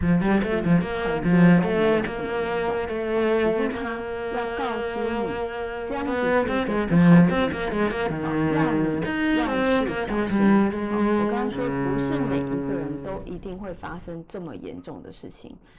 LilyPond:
\new Staff \with { instrumentName = "cello" } { \time 4/4 \tempo 4 = 146 f8 g8 a8 f8 ais4 f4 | a4 ais2 a4~ | a4 ais2.~ | ais2~ ais8. b4 c'16~ |
c'16 gis8 f4 c'8 ais8 gis8 ais8 dis16~ | dis2 dis'4 c'4 | ais8 gis8 g4 gis2 | cis1 | }